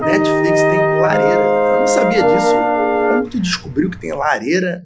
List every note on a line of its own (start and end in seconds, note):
0.00 1.08 D#3
0.00 2.14 D#4
0.00 1.11 G4
0.00 1.08 D#5
1.08 2.16 G#3
1.08 2.15 C5
1.08 3.26 F5
2.15 3.26 A#3
2.15 3.24 D4
2.15 2.68 A#4
2.74 3.28 G#4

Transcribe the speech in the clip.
Netflix tem lareira. Eu não sabia disso. Como tu descobriu que tem lareira